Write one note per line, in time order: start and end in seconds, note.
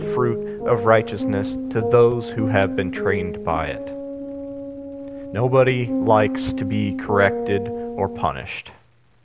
0.00 0.59 G#3
0.59 1.18 A#3
1.18 1.76 C4
1.79 2.36 A#3
2.36 2.94 C4
2.94 3.51 G#3
3.51 5.86 C#4
5.86 7.04 C4
7.07 8.25 A#3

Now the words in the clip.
fruit of righteousness to those who have been trained by it. Nobody likes to be corrected or punished.